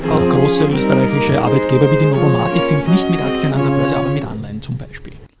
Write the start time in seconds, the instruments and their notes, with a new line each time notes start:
0.00 double bass F3, viola C4, saxophone F4, violin G#4
0.35 viola C#4
0.68 double bass G3, viola C4, violin A#4
0.76 saxophone D#4
1.08 viola A#3
1.44 viola G#3, double bass G#3, violin C5
2.12 double bass F3, saxophone F4, violin C#5
2.49 double bass A#3, viola C#4
2.82 double bass F#3, saxophone F#4, violin D#5
3.19 double bass G#3, viola C4
3.52 double bass C#3, viola C#4, saxophone F4, violin C#5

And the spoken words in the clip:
Auch große österreichische Arbeitgeber wie die Novomatic sind nicht mit Aktien an der Börse, aber mit Anleihen zum Beispiel.